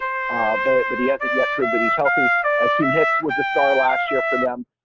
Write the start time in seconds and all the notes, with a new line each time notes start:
0.00 C5
1.19 D5
1.60 E5
2.04 F5
2.43 D5
2.81 E5
3.28 G5
3.88 F5
4.07 E5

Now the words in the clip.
Uh, but, but he hasn't yet proved that he's healthy. Akiem Hicks was the star last year for them.